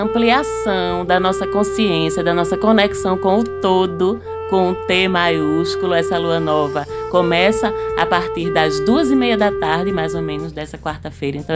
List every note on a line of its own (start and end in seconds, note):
0.00 1.05 A4
1.06 4.21 G4
4.21 5.24 A4
5.24 6.82 G4
6.85 7.11 A4
7.11 7.36 A#4
7.36 8.41 A4
8.41 10.52 G4